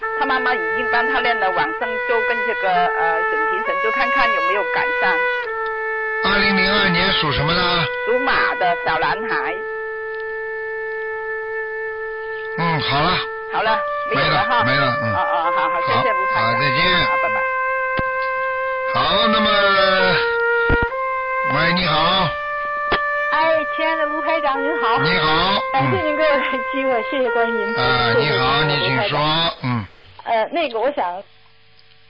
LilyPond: \new Staff \with { instrumentName = "trumpet" } { \time 4/4 \tempo 4 = 66 a'2 b'4 a'4 | cis''4 b'4 a'2 | b'2 a'2~ | a'2. d''4~ |
d''4 c''2.~ | c''4 d''4 ais'4 c''4 | d''2. ais'4 | c''2 ais'2 | }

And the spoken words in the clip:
他妈妈已经帮他练了往生咒跟这个呃准提神就，看看有没有改善。二零零二年属什么的？属马的小男孩。嗯，好了，好了，没有了哈。没了嗯哦哦，好好，谢谢卢台长。好再见好，拜拜。好，那么，喂，你好，哎，亲爱的卢台长，您好。你好感谢您给我的机会，谢谢关心。啊，你好，你请说，嗯，呃，那个我想，